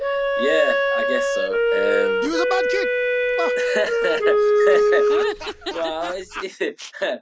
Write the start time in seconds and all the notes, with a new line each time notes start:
0.00 C#5
1.50 A#4
2.33 B4
3.87 A#4
4.19 G#4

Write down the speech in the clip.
Yeah, I guess so. Um, you was a bad kid. well, it's,